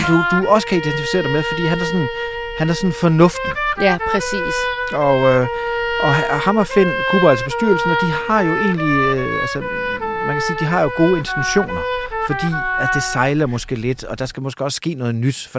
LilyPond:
\new Staff \with { instrumentName = "oboe" } { \time 4/4 \tempo 4 = 144 f'4 ais'2.~ | ais'1 | c''8 d''8 g'8 a'8 b'2 | c''4 ais'2. |
c''2 ais'2 | a'4 d''4 cis''4 b'4 | a'2 b'4 fis'4 | b'4 a'8 g'8 fis'2 | }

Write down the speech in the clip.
en, du, du også kan identificere dig med, fordi han er sådan, han er sådan fornuften. Ja, præcis. Og, øh, og ha- og ham og Finn Cooper, altså bestyrelsen, og de har jo egentlig, øh, altså man kan sige, de har jo gode intentioner, fordi at det sejler måske lidt, og der skal måske også ske noget nyt, for